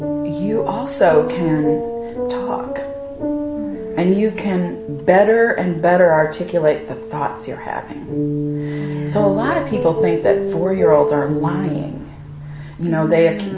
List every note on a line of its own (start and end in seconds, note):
0.00 0.52 D4
0.52 1.05 C#4
1.09 1.62 B3
1.62 2.15 A#3
2.15 2.65 B3
2.65 3.19 C#4
3.20 3.72 D4
3.72 8.09 A3
8.09 9.15 D3
9.16 9.42 D4
9.44 9.71 C#4
9.71 9.94 B3
9.94 10.20 A3
10.23 10.76 G3
10.77 11.27 A3
11.27 11.80 D3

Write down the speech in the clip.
you also can talk. And you can better and better articulate the thoughts you're having. So a lot of people think that four-year-olds are lying. You know, they mm.